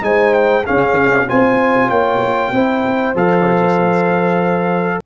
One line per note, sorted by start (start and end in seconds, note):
0.00 0.64 G#3
0.00 0.62 D#4
0.00 0.64 C5
0.00 0.33 G#5
0.33 0.65 G5
0.64 1.28 C#4
0.64 1.31 C#4
0.64 1.26 G#4
0.64 1.28 F5
1.28 1.90 C4
1.28 2.53 F4
1.28 1.88 C5
1.28 1.89 G#5
1.88 2.52 A#3
1.88 2.51 C#5
1.88 3.14 G5
2.52 3.14 C4
2.52 3.15 E4
2.52 5.01 C5
3.14 5.01 F3
3.14 5.01 A4
3.14 5.01 F5